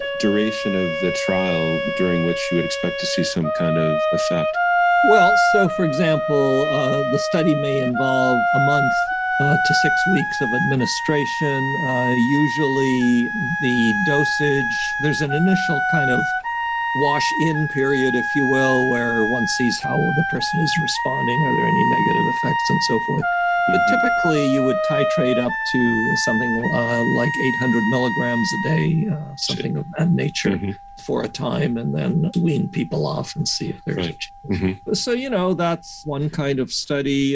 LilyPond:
\new Staff \with { instrumentName = "clarinet" } { \time 4/4 \tempo 4 = 53 cis''2. dis''4 | f''4 dis''2 f''4 | fis''4 gis''8 ais''2 gis''8~ | gis''4. fis''4 ais''4 gis''8~ |
gis''4. g''8 gis''8 ais''4.~ | ais''8 f''4 dis''4 a''4 ais''8~ | ais''4. g''2~ g''8~ | g''1 | }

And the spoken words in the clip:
duration of the trial during which you would expect to see some kind of effect? Well, so for example, uh, the study may involve a month uh, to six weeks of administration. Uh, usually, the dosage, there's an initial kind of wash in period, if you will, where one sees how the person is responding. Are there any negative effects and so forth? But mm-hmm. typically, you would titrate up to something uh, like 800 milligrams a day, uh, something of that nature, mm-hmm. For a time, and then wean people off and see if there's right. a change. Mm-hmm. So, you know, that's one kind of study.